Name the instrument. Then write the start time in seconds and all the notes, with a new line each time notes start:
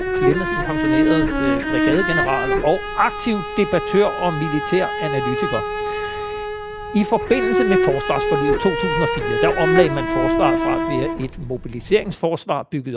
cello
0.00 F#4
0.33 F4
0.64 D#4
1.29 C#4
1.62 D#4
1.95 F4
2.26 G4
2.59 G#4
7.27 F#4
7.91 G#4
8.56 A#4
9.21 G#4
9.52 F#4
9.86 E4